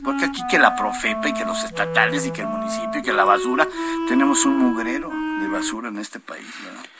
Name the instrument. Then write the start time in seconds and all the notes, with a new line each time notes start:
clarinet
0.00 C#4
0.35 B3
1.02 A3
1.69 E3
2.38 A3
3.03 F#4
3.72 E4
5.06 D#4